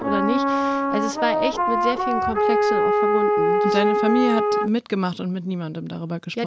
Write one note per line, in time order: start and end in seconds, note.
0.00 1.14 C#4
1.14 1.53 D#4
1.56 1.95 F4
1.96 2.34 F#4
2.34 4.68 G#4